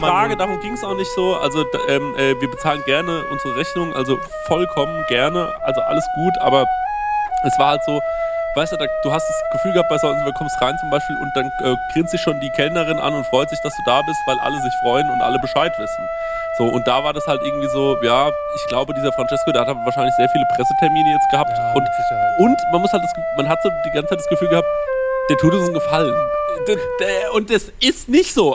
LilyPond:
\new Staff \with { instrumentName = "flute" } { \time 4/4 \tempo 4 = 70 gis'4 b'2 cis''4~ | cis''4 dis''4. e''8 fis''4 | gis''8 fis''8 e''4 dis''4 e''4 | fis''2 e''2 |
gis''4 fis''4 e''2 | d''2 e''4 f''4 | g''4 f''2 e''4 | d''4 c''4 d''4 b'4 | }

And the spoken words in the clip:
Frage, darum ging es auch nicht so. Also ähm, äh, wir bezahlen gerne unsere Rechnung, also vollkommen gerne, also alles gut, aber es war halt so, weißt du, da, du hast das Gefühl gehabt bei so, du kommst rein zum Beispiel und dann äh, grinst sich schon die Kellnerin an und freut sich, dass du da bist, weil alle sich freuen und alle Bescheid wissen. So, und da war das halt irgendwie so, ja, ich glaube, dieser Francesco, der hat halt wahrscheinlich sehr viele Pressetermine jetzt gehabt Ja, und, und man muss halt das, man hat so die ganze Zeit das Gefühl gehabt, der tut uns einen Gefallen. Und das ist nicht so.